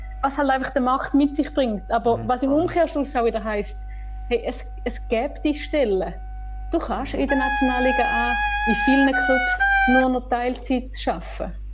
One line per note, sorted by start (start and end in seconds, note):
0.00 7.27 F#5
7.27 9.09 G#5
9.11 9.57 F#5
9.58 10.04 G5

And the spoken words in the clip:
was halt einfach der Macht mit sich bringt. Aber mhm. was im Umkehrschluss auch wieder heißt, hey, es, es gäbe die Stellen. Du kannst in der Nationalliga auch in vielen Clubs nur noch Teilzeit arbeiten,